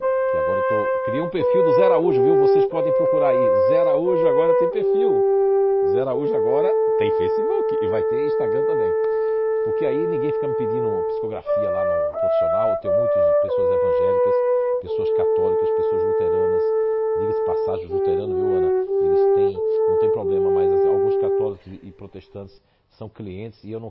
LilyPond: \new Staff \with { instrumentName = "horn" } { \time 4/4 \tempo 4 = 89 c''2 b'4 g'4 | c''2 b'4 g'4~ | g'4 a'2.~ | a'1~ |
a'4 d''4 e''4 d''4 | b'2 a'2~ | a'2~ a'8 g'8 fis'4 | g'4 a'4 g'2 | }